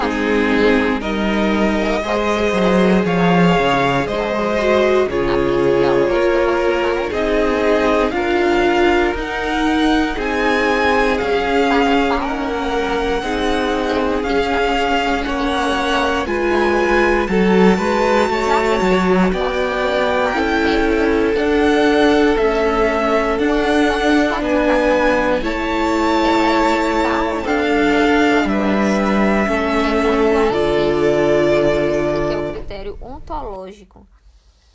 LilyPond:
<<
  \new Staff \with { instrumentName = "violin" } { \time 4/4 \tempo 4 = 59 gis'4 dis''2 f''4 | dis''4 cis''2 dis''4 | f''4 fis''4 gis''4 f''4 | fis''2 f''4 fis''4 |
gis''4 a''2 g''4~ | g''4 fis''4 e''4 fis''4 | gis''4 a''2 f''4 | e''2 d''2 | }
  \new Staff \with { instrumentName = "violin" } { \time 4/4 dis'4 ais'4 c''4 cis''4 | c''4 gis'4 ais'4 gis'4 | ais'2 gis'2 | ais'4 gis'2 cis''4 |
b'4 a'8 b'8 cis''4 d''4 | a'1 | b'4 cis''2 a'4 | b'4 a'2. | }
  \new Staff \with { instrumentName = "viola" } { \time 4/4 c'4 dis'4 gis'2~ | gis'8 fis'8 f'2 dis'4 | f'4 dis'2 cis'4~ | cis'4 dis'4 cis'2 |
f'4 fis'2. | e'4 d'4 a4 d'4~ | d'4 e'2 d'4~ | d'4 cis'4 f'2 | }
  \new Staff \with { instrumentName = "cello" } { \time 4/4 gis4 g4 gis8 fis8 f8 cis8 | gis4 cis4 ais4 c'4 | d'4 dis'4 c'4 cis'4 | ais4 c'4 cis'4 ais4 |
gis4 fis8 gis8 a8 fis8 b4 | cis'4 d'4 cis'4 d'4 | b4 a2 d'4 | g4 a4 d2 | }
>>